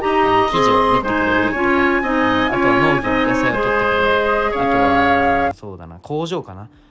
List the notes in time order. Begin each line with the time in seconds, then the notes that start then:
0.00 D#4 G4 D#5 A#5
0.51 C4 G#4 C6
1.01 G#3 D#4 C5 G#5
1.51 C#4 F4 C#5
2.02 C4 D#4 D#5
2.50 C#4 F4 C#5
3.01 C4 D#4 D#5
3.28 C#5
3.52 G#3 G#4 C5
4.03 D#5
4.51 C#4 C#5 F5